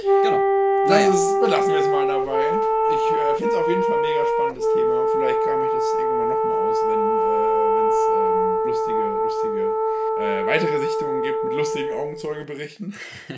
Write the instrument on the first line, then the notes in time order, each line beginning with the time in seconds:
saxophone
0.00 G4
2.27 A4
3.39 A#4
4.56 A4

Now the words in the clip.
Genau. Das Naja. ist, belassen wir es mal dabei. Ich äh, finde es auf jeden Fall ein mega spannendes Thema. Vielleicht kam ich das irgendwann nochmal aus, wenn äh, es ähm, lustige, lustige äh, weitere Sichtungen gibt mit lustigen Augenzeugeberichten.